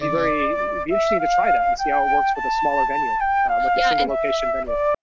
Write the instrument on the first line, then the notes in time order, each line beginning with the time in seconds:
flute
0.00 D5
0.89 E5
1.18 F5
1.78 G5
2.34 A5
3.20 G5
3.48 F5
4.07 E5
4.67 D5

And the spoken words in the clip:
Be very be interesting to try that and see how it works with a smaller venue, uh, like a yeah, single location venue.